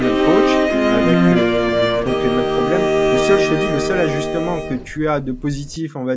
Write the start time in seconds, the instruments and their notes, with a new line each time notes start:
0.00 cello C4, viola D#4, violin G4 D#5
0.70 cello G#3, viola C4, violin F4
1.03 cello F3
1.35 viola A#3, cello A#3, violin D5
1.71 cello A#2
2.04 cello D#3, violin G4 D#5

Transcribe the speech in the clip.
même coach, avec euh, donc les mêmes problèmes. Le seul, je te dis, le seul ajustement que tu as de positif, on va